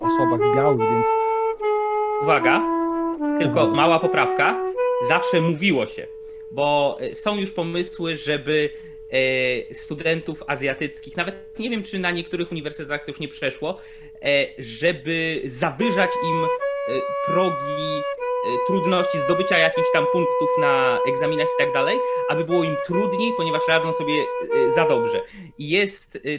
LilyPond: \new Staff \with { instrumentName = "saxophone" } { \time 4/4 \tempo 4 = 76 e'8 gis'8 a'4 gis'4 e'4 | d'8 e'8 fis'4 b'4 a'4~ | a'1~ | a'1~ |
a'1 | b'4 cis''2 b'4 | cis''4 b'2.~ | b'8 cis''8 b'2 ais'4 | }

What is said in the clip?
osobach białych, więc. Uwaga, tylko Uwaga. mała poprawka. Zawsze mówiło się, bo e, są już pomysły, żeby e, studentów azjatyckich, nawet nie wiem, czy na niektórych uniwersytetach to już nie przeszło, żeby zawyżać im progi trudności zdobycia jakichś tam punktów na egzaminach i tak dalej, aby było im trudniej, ponieważ radzą sobie y, za dobrze. I jest y,